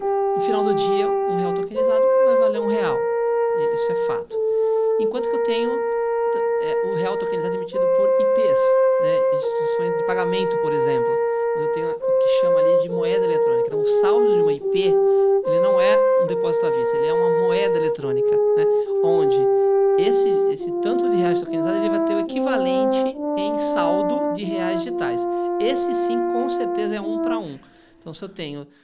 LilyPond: \new Staff \with { instrumentName = "horn" } { \time 4/4 \tempo 4 = 70 g'2 c''4 ais'4~ | ais'4 a'4 ais'2~ | ais'4 c''2 ais'4~ | ais'2 c''4 ais'4 |
gis'4 g'4 c''4 ais'4~ | ais'4 gis'4 g'2 | f'4 e'4 c'4 d'4~ | d'8 e'8 f'2~ f'8 e'8 | }